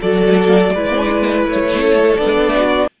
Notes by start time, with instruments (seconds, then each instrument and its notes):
0.00 cello F#3, viola F#4, violin A4 D5
0.73 cello G#3, viola E4, violin B4
1.45 cello A3, violin C#5
1.81 violin A4
2.17 cello B3, viola D4, violin D5
2.55 violin F#4